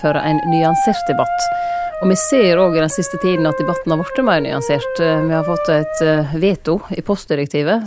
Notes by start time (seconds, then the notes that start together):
0.00 G#5
0.46 G5
0.93 F5
1.90 D#5
2.89 C#5
3.34 C5
3.86 C#5
4.09 C5
4.35 A#4
4.81 C5
5.30 D5
5.78 D#5